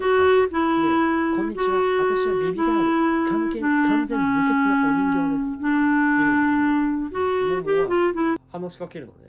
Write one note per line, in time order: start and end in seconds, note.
0.00 0.48 F#4
0.50 1.52 E4
1.54 2.54 F#4
2.54 3.56 E4
3.58 4.07 D4
4.07 5.59 C#4
5.59 7.11 D4
7.11 7.62 F#4
7.64 7.87 G4
7.87 8.13 F4
8.13 8.36 E4